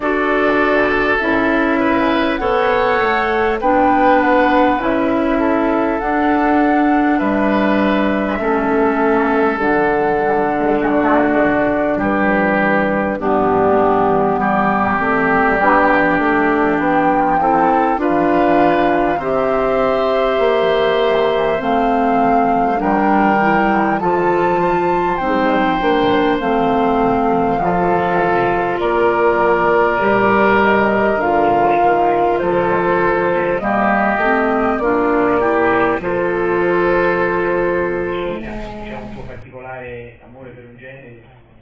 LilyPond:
<<
  \new Staff \with { instrumentName = "flute" } { \time 4/4 \tempo 4 = 50 d''4 e''4 fis''4 g''8 fis''8 | e''4 fis''4 e''2 | fis''4 d''4 b'4 g'4 | d''2 g''4 f''4 |
e''2 f''4 g''4 | a''4 g''4 f''2 | d''4. dis''8 f''4 c''4 | dis''4 d''4 c''2 | }
  \new Staff \with { instrumentName = "oboe" } { \time 4/4 a'4. b'8 cis''4 b'4~ | b'8 a'4. b'4 a'4~ | a'4 fis'4 g'4 d'4 | g'2~ g'8 a'8 b'4 |
c''2. ais'4 | a'8 c''2~ c''8 a'4 | ais'2. a'4 | g'4 f'8 g'8 a'2 | }
  \new Staff \with { instrumentName = "clarinet" } { \time 4/4 fis'4 e'4 a'4 d'4 | e'4 d'2 cis'4 | d'2. b4~ | b8 c'8 d'4. e'8 f'4 |
g'2 c'4 d'8 e'8 | f'4 dis'8 d'8 c'4 f'4~ | f'4 g'4 f'2 | ais8 c'8 d'8 e'8 f'2 | }
  \new Staff \with { instrumentName = "bassoon" } { \time 4/4 d'4 cis'4 b8 a8 b4 | cis'4 d'4 g4 a4 | d2 g4 g,4 | g8 a8 b8 a8 b8 c'8 d'4 |
c'4 ais4 a4 g4 | f4 c'8 ais8 a4 f4 | ais4 g4 d8 dis8 f4 | g8 a8 ais4 f2 | }
>>